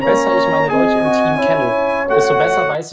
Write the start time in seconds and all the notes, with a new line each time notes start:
0.00 A#3 C#4 C#5 A#5
0.68 C4 G#4 D#5 G#5
1.03 F#4
1.36 C#4 E4 C#5
2.08 A3 F#4 F#5